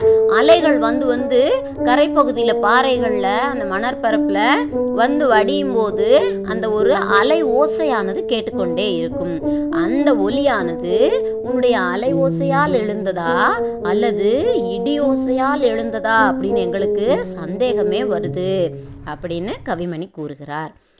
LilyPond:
\new Staff \with { instrumentName = "tuba" } { \time 4/4 \tempo 4 = 102 a4 d'4 cis'4 d'4 | ais4 b4 cis'4 d'4 | b4 g4 a8 g8 fis8 g8 | a2~ a8 b4 cis'8 |
d'8 e'8 d'8 cis'8 b8 a4 b8~ | b8 e4 fis4 b8 ais8 gis8~ | gis8 ais4 c'4 cis'4 c'8 | ais8 gis8 fis4 gis4 cis4 | }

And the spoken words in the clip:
அலைகள் வந்து வந்து கரைப்பகுதியில் பாறைகளில் அந்த மணற்பரப்பில் வந்து வடியும் போது அந்த ஒரு அலை ஓசையானது கேட்டுக்கொண்டே இருக்கும். அந்த ஒலியானது உன்னுடைய அலை ஓசையால் எழுந்ததா அல்லது இடி ஓசையால் எழுந்ததா அப்படின்னு எங்களுக்கு சந்தேகமே வருது அப்படின்னு கவிமணி கூறுகிறார்.